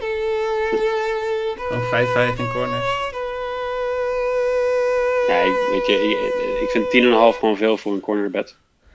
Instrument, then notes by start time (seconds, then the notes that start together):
violin
0.00 A4
1.58 B4
2.37 C#5
3.12 B4